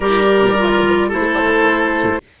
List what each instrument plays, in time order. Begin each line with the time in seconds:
0.00 bassoon G3, clarinet G4, oboe A#4, flute D5
0.57 clarinet F4
1.08 bassoon A3, clarinet E4, oboe A4, flute C5